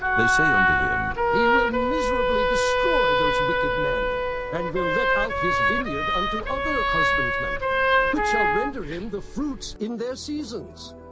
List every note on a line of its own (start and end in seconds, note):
0.00 1.14 F#4
1.16 1.72 A#4
1.72 4.72 B4
4.74 5.28 C5
5.28 5.84 C#5
5.84 6.41 D#5
6.45 7.59 C#5
7.60 8.16 C5
8.16 8.73 G#4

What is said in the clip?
They say unto him, He will miserably destroy those wicked men, and will let out his vineyard unto other husbandmen, which shall render him the fruits in their seasons.